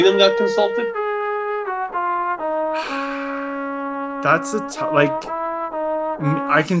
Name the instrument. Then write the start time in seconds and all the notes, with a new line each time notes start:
trombone
0.00 A#4
0.94 G#4
1.66 F#4
1.93 F4
2.38 D#4
2.87 C#4
4.75 D#4
5.26 E4
5.71 D#4
6.19 C#4